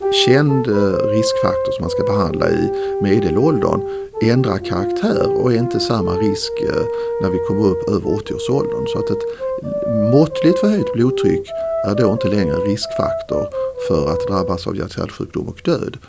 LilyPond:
\new Staff \with { instrumentName = "horn" } { \time 4/4 \tempo 4 = 131 g'4 a'8 b'8 c''2 | b'4 g'2.~ | g'4 a'8 g'8 f'4 g'4 | f'4 a'4 ais'2~ |
ais'4. a'8 ais'2~ | ais'8 c''8 d''4. c''4 b'8 | g'4 e''4 d''8 c''8 b'4 | e''4 d''8 c''8 b'2 | }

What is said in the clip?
känd eh, riskfaktor som man ska behandla i medelåldern ändrar karaktär och är inte samma risk eh, när vi kommer upp över 80-årsåldern. Så att ett måttligt förhöjt blodtryck är då inte längre en riskfaktor för att drabbas av hjärt-kärlsjukdom och död